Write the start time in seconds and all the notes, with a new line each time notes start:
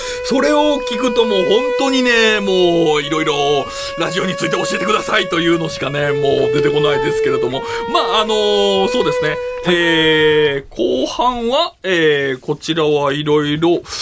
0.00 B4
3.01 C#5
6.00 A4
7.53 A#4
8.27 B4
9.78 A#4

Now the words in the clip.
それを聞くともう本当にね、もう、いろいろ、ラジオについて教えてくださいというのしかね、もう出てこないですけれども。まあ、あのーそうですね。えー、後半は、えー、こちらはいろいろ、